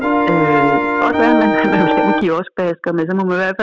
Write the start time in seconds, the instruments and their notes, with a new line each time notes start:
0.00 tuba D4, trombone F4, horn A#4, trumpet F5
1.12 trombone D#4, tuba D#4, trumpet G5
1.70 trombone D4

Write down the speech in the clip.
øh, godt være, at man, man vil lave kioskbasker, men så må man i hvert